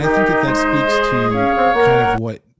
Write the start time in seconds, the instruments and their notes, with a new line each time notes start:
0.00 bassoon D#3, clarinet D#4, oboe G4, flute D#5
0.45 bassoon G#3, oboe C5
0.87 clarinet G#4
1.30 bassoon C#4, oboe C#5, flute F5
1.56 bassoon C4
1.73 bassoon A#3, clarinet A#4, flute F#5